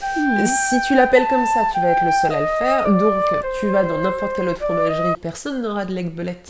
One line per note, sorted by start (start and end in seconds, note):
0.00 1.15 G5
1.15 1.72 A5
1.73 2.29 G5
2.29 2.84 D#5
2.84 3.42 D5
3.42 4.57 C5
4.60 4.88 D5
4.88 5.15 D#5